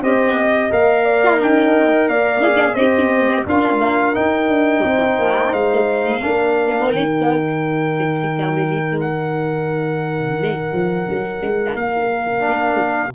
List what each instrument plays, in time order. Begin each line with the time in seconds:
0.00 tuba C4, trombone G4, horn C5, trumpet D#5
0.35 horn D#5
0.70 tuba A#3, trombone A#4, trumpet F5
1.04 horn D5
1.40 tuba D#4, horn D#5, trumpet G5
2.08 tuba A#3, horn D5, trumpet F5
2.42 trombone G#4
2.74 tuba C4, trombone G4, horn C5, trumpet D#5
3.46 tuba D4, trombone F4, horn A#4, trumpet F5
4.14 trombone D#4, tuba D#4, trumpet G5
4.48 tuba D4
4.83 tuba C4, horn C5
5.18 tuba A#3
5.52 tuba G#3, trumpet F5
6.22 tuba A#3, trombone D4, horn A#4
6.90 tuba D#3, trombone D#4, trumpet G5
9.00 trumpet F#5
10.72 tuba F3
11.08 tuba F#3
11.41 tuba G#3
11.74 tuba A#3, trumpet F5
12.39 trombone D4